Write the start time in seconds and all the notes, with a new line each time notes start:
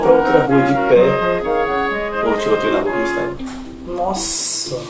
0.00 A#3 C#4 A#4 F#5
0.20 C4 D#4
0.47 C#4 F4 G#4 F5
0.73 F#4 A#4
0.94 F#3 G#4 C5 D#5
1.19 F3
1.43 D#3 C#5 F5
1.65 C#3 F#5
1.90 G#3 D#5
2.12 C5
2.25 A#4
2.36 C5
2.61 F#4
2.84 C#3 F4 G#4 C#5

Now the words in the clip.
pra outra rua de pé, o tiroteio na rua que a gente tava. Nossa.